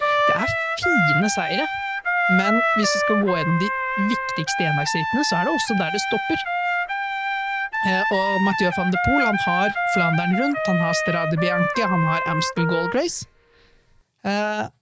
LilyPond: \new Staff \with { instrumentName = "trumpet" } { \time 4/4 \tempo 4 = 148 d''4 e''4 f''4 g''4~ | g''4 f''4 e''4 d''4 | c''2. g''4 | a''2 g''2 |
f''4 g''2 a''4 | ais''4 a''8 g''8 f''4 g''4 | f''4 g''8 f''8 dis''2 | d''4 c''2 ais'4 | }